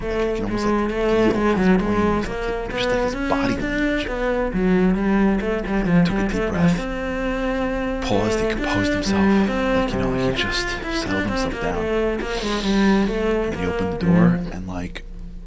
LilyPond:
\new Staff \with { instrumentName = "cello" } { \time 4/4 \tempo 4 = 133 a4 gis4 a4 gis8 fis8 | gis4 ais4 b4 cis'4 | d'4 b4 fis4 g4 | a8 g8 f8 g8 a8 f8 c'4~ |
c'2 a4 d'4 | g4 c'4 c4 f'4 | e'8 d'8 c'8 ais8 a4 ais8 gis8 | g4 a4 ais4 f4 | }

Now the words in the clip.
Like, I can almost, like, feel his brain was like it was just like his body language. Like he took a deep breath, paused, he composed himself, like you know, like he just settled himself down. And then he opened the door and like